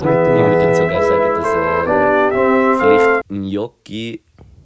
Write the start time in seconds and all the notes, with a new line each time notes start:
0.00 E3 B3 G#4 E5
0.91 G#3 E4 B4
1.40 A3 A4 C5
1.85 B3 D4 G4 D5
2.30 C4 E5
2.79 A3 A4 F5